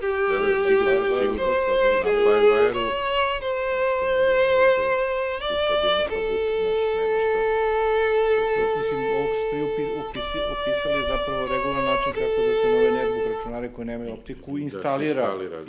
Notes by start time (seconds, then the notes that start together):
0.00 G4
1.37 C5
2.04 G#4
2.73 C#5
3.40 C5
5.40 D5
6.09 A4
10.15 D5
11.46 C#5
12.14 A4